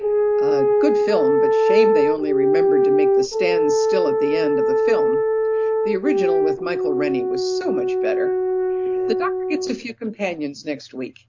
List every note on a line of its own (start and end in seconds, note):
0.00 1.09 G#4
1.09 2.18 A4
2.18 3.27 G4
3.31 6.01 A4
6.01 6.56 G4
6.57 9.83 F#4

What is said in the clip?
Uh, good film, but shame they only remembered to make the stand still at the end of the film. The original with Michael Rennie was so much better. The Doctor gets a few companions next week.